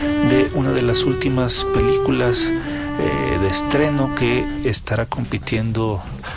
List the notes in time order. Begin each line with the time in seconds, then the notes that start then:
0.00 D4
0.49 F#4
1.56 G4
2.12 F#4
2.36 E4
2.63 D4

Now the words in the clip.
de una de las últimas películas eh, de estreno que estará compitiendo